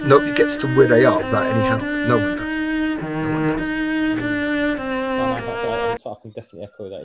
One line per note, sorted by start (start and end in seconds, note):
0.00 0.56 D4
0.56 1.16 D#4
1.21 1.79 C4
1.79 2.38 D4
2.38 2.98 D#4
3.01 3.58 D#3
3.58 4.18 D#4
4.19 4.77 D4
4.77 5.37 C4
5.38 5.97 A#3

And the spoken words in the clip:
Nobody gets to where they are without any help. No one does. No one does. Mm. No, no, I, I, I can definitely echo that.